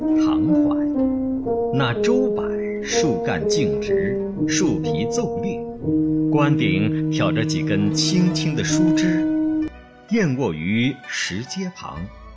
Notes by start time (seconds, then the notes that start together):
0.00 D#4
0.48 D4
0.94 C4
1.45 A#3
1.93 G#3
2.92 A#3
3.40 G#3
3.87 G3
4.36 D#3
4.83 A#3
5.83 D#3
8.69 D#4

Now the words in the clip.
唐槐。那周柏树干径直，树皮皱裂，冠顶挑着几根青青的树枝，燕卧于石阶旁，